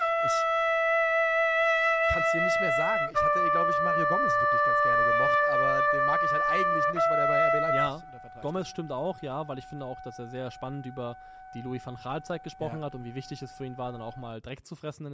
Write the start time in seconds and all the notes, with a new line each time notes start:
0.00 E5
3.14 D5
6.95 E5
7.91 F#5